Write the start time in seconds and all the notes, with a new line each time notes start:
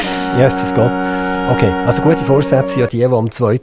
0.00 F#3 C#4 A#4 F#5
2.28 C#5